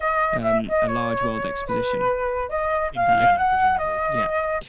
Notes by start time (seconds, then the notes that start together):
0.00 D#5
0.41 E5
0.68 D#5
0.87 C#5
1.67 B4
2.49 D#5
2.95 F5
3.37 F#5
3.78 D#5